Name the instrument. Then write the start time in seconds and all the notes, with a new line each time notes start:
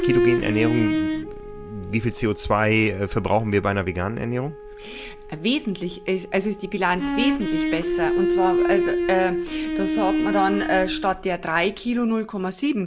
viola
0.00 F4
0.40 D#4
1.22 G#4
6.98 C#4
7.40 D#4
7.82 F4
9.46 D#4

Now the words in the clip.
ketogenen Ernährung, wie viel CO2 äh, verbrauchen wir bei einer veganen Ernährung? Wesentlich, also ist die Bilanz wesentlich besser. Und zwar, äh, äh, da sagt man dann äh, statt der 3 Kilo 0,7